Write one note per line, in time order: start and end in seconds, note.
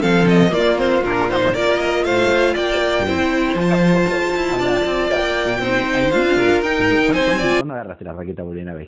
0.00 0.52 F3
0.00 0.49 C4
0.00 0.51 A4
0.00 0.27 F5
0.28 0.53 D#5
0.49 0.75 A#3
0.49 1.02 A#3
0.49 1.53 F4
0.49 0.78 D5
0.76 1.02 C4
0.76 1.03 C5
1.02 1.53 A#2
1.02 1.29 D4
1.02 1.30 A#4
1.29 1.55 D#4
1.29 1.54 C5
1.53 2.03 A#3
1.53 3.07 F4
1.53 2.03 A#4
1.53 1.79 D5
1.79 2.04 D#5
2.03 2.54 A3
2.03 2.54 C5
2.03 2.55 F5
2.54 3.07 A#3
2.54 3.05 D5
2.54 3.58 G5
3.07 3.54 C4
3.07 3.57 E4
3.07 4.58 C5
3.54 4.05 F3
3.54 5.61 F4
3.54 5.10 A5
4.09 4.34 F4
4.36 4.59 E4
4.58 4.85 D4
4.58 5.60 D5
4.85 5.10 C4
5.10 5.59 A#3
5.10 6.10 G5
5.59 6.10 C4
5.59 6.12 D#4
5.59 6.36 C5
6.10 6.62 D4
6.10 6.63 F4
6.10 6.61 F5
6.36 7.13 A#4
6.62 7.12 D#4
6.62 7.40 D#4
6.62 7.12 G5
7.12 7.61 C4
7.12 7.38 C5
7.12 7.61 G#5
7.38 7.61 F4
7.38 7.61 D5